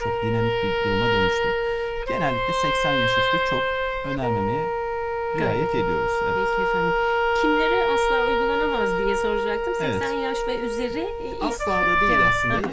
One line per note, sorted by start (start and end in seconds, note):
0.00 2.06 A#4
2.06 4.17 C5
4.21 11.58 A#4
11.59 12.61 D5